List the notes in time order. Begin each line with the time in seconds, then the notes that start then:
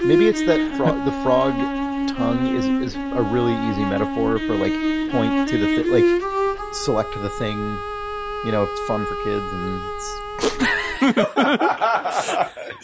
0.00 F4
0.32 D#4
0.70 C#4
2.15 C4
2.93 C#4
4.35 D#4
5.10 C#4
5.46 D#4
5.84 F4
6.20 G4
6.57 G#4